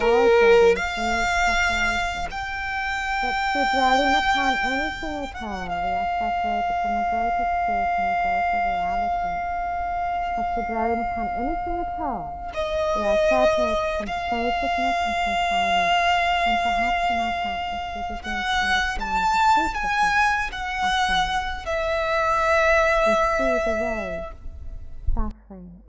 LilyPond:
\new Staff \with { instrumentName = "violin" } { \time 4/4 \tempo 4 = 79 ais'4 f''2 g''4~ | g''2. fis''8 f''8~ | f''1~ | f''1~ |
f''8 dis''2 f''4.~ | f''1 | fis''4 a''4 gis''4 fis''4~ | fis''8 e''2.~ e''8 | }